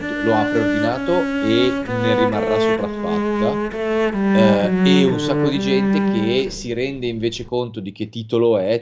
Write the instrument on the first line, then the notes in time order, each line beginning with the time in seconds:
cello
0.00 D4
0.93 C#4
1.86 B3
2.32 A3
2.79 G#3
3.72 A3
4.13 G3
4.62 F#3
5.10 D3
5.53 G3